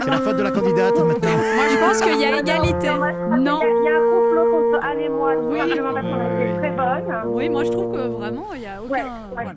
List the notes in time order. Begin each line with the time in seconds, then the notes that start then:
0.00 C4
0.58 A#3
1.20 A3
2.41 F3
3.60 A#3
4.81 D#3
6.00 F3
7.19 A#2